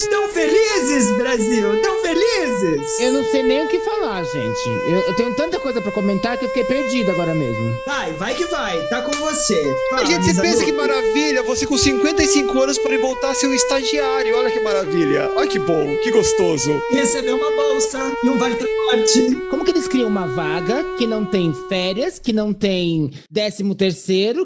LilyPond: \new Staff \with { instrumentName = "violin" } { \time 4/4 \tempo 4 = 87 gis'8 a'8 b'4 a'4 b'4 | a'2 b'2 | c''1 | d''2 c''8 ais'8 a'4~ |
a'4 g'4. a'8 b'4 | a'4. g'4. a'4 | ais'4 a'4 ais'4 a'4 | fis'1 | }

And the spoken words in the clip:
Estão felizes, Brasil? Estão felizes? Eu não sei nem o que falar, gente. Eu, eu tenho tanta coisa para comentar que eu fiquei perdido agora mesmo. Vai, vai que vai. Tá com você. Fala, gente, você pensa que maravilha, você com 55 anos pode voltar a ser um estagiário. Olha que maravilha. Olha que bom, que gostoso. E receber uma bolsa e um vale transporte. Como que eles criam uma vaga que não tem férias, que não tem décimo terceiro,